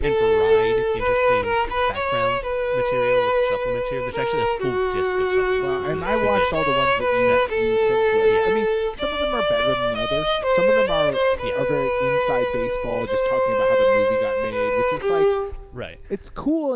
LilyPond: \new Staff \with { instrumentName = "violin" } { \time 4/4 \tempo 4 = 124 a'2 b'4 ais'8 b'8 | cis''4 b'2.~ | b'8 ais'4 fis'2~ fis'8~ | fis'8 b'4 cis''4 b'4 a'8~ |
a'2~ a'8 d''4.~ | d''8 dis''4 c''4 d''8 c''8 b'8~ | b'2. c''4~ | c''2 b'4 g'4 | }